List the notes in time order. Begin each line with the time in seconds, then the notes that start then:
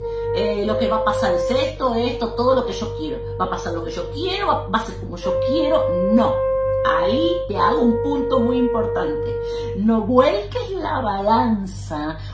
0.00 A#4
0.63 C5
1.76 A#4
5.21 C5
7.53 A#4